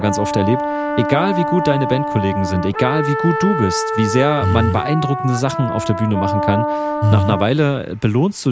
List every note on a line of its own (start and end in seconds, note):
0.00 2.73 D4
2.74 4.75 A4
4.75 5.44 F#4
5.45 6.12 E4
6.12 7.48 D4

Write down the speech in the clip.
ganz oft erlebt. Egal wie gut deine Bandkollegen sind, egal wie gut du bist, wie sehr man beeindruckende Sachen auf der Bühne machen kann, nach einer Weile belohnst du